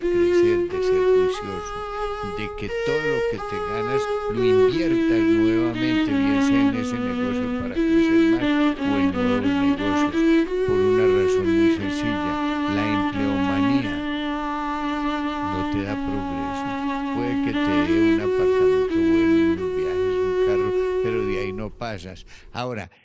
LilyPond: \new Staff \with { instrumentName = "viola" } { \time 4/4 \tempo 4 = 89 f'4 fis'4 gis'2 | ais'4 gis'4. fis'8 e'4~ | e'8 dis'8 cis'4 b4. e'8~ | e'8 d'8 cis'8 b8 cis'8 d'8 e'8 fis'8~ |
fis'4 e'8 d'2 cis'8~ | cis'8 d'2. cis'8~ | cis'2 d'8 e'8 fis'4 | e'4 fis'2. | }